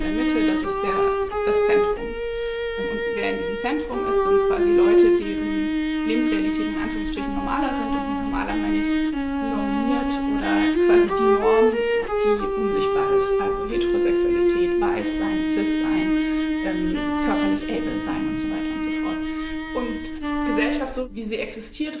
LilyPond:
\new Staff \with { instrumentName = "viola" } { \time 4/4 \tempo 4 = 92 dis'4 g'4 gis'4 ais'4~ | ais'2 g'4 f'4 | dis'2. cis'4~ | cis'4 dis'4 cis'2 |
dis'8 f'8 g'8 a'8 ais'8 gis'8 g'4~ | g'4 f'2 dis'4~ | dis'2 d'4 dis'4~ | dis'2. d'4 | }